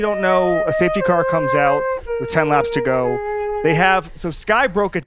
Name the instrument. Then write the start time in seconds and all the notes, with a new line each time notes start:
flute
0.00 D#5
1.00 C5
2.05 A#4
3.02 G#4